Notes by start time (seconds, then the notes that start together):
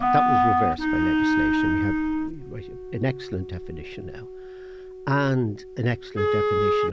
0.00 B3
0.77 D#4
2.30 F#4
6.14 G#4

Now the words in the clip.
but that was reversed by legislation. We have right, an excellent definition now, and an excellent definition